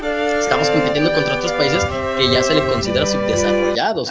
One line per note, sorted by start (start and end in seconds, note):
0.00 0.47 D4
0.00 0.95 A4
0.00 1.89 D5
0.00 0.95 F5
0.49 0.96 C4
0.95 1.88 B3
0.95 3.32 G4
0.95 1.42 G5
1.45 1.91 F5
1.88 2.82 C4
1.88 2.83 C5
1.88 2.84 E5
2.82 3.75 G3
2.82 3.75 B4
2.82 3.75 D5
3.32 3.75 F4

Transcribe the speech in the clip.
estamos compitiendo contra otros países que ya se le considera subdesarrollados.